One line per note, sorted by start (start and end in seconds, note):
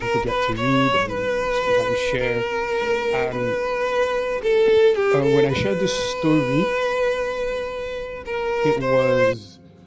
0.00 0.26 A#4
0.27 0.54 B4
0.57 1.07 C#5
1.07 2.17 B4
2.18 3.29 A#4
3.31 4.41 B4
4.42 4.95 A4
4.95 5.22 G4
5.22 5.48 A4
5.48 8.24 B4
8.25 8.80 A#4
8.80 9.34 C5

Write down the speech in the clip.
people get to read and sometimes share. And uh, when I shared this story, it was